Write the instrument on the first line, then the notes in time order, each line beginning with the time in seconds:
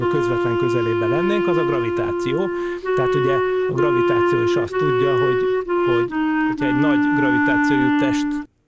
clarinet
0.00 F4
2.82 F#4
3.73 F4
4.69 F#4
5.65 F4
6.07 D#4
6.56 D4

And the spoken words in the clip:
a közvetlen közelében lennénk, az a gravitáció. Tehát ugye a gravitáció is azt tudja, hogy, hogy hogyha egy nagy gravitációjú test